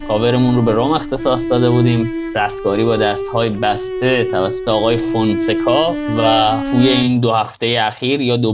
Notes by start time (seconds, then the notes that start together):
0.00 D4
1.18 E4
2.35 G4
3.54 F#4
4.70 E4
5.87 D4
6.48 C#4